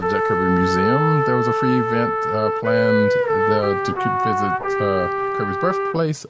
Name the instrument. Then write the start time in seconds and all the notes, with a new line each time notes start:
trombone
0.01 A4
2.64 B4
3.27 A4
3.61 G4
3.95 F#4
4.63 G4